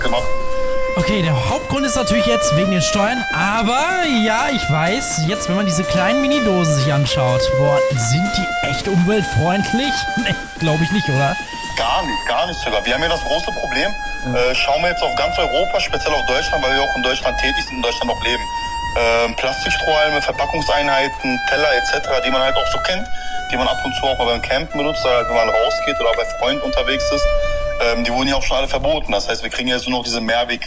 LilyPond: \new Staff \with { instrumentName = "violin" } { \time 4/4 \tempo 4 = 68 c''2 d''4 dis''8 g''8 | f''2 d''2 | c''4 f''4 g''2 | gis''4 ais''4 gis''2~ |
gis''8 f''4. g''4. gis''8 | ais''2 g''4 a''4 | g''4 e''4 fis''2 | e''2 d''2 | }